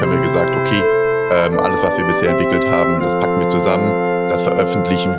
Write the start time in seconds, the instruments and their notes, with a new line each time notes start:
0.00 tuba C3, trombone E4, horn G4, trumpet C5
0.76 tuba A3, horn A4
1.51 tuba B3, trombone D4, trumpet D5
1.90 horn G4
2.23 trombone C4, tuba C4, trumpet E5
2.98 tuba F3, horn A4, trumpet F5